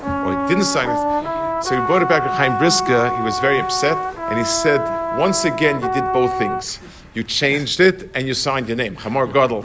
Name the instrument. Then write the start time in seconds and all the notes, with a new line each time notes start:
trombone
0.00 C#4
0.85 D4
1.23 E4
1.65 F#4
4.16 E4
5.81 F#4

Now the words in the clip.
Or he didn't sign it. So he brought it back to Chaim Brisker. He was very upset, and he said, Once again, you did both things. You changed it, and you signed your name, Chamor Gadol.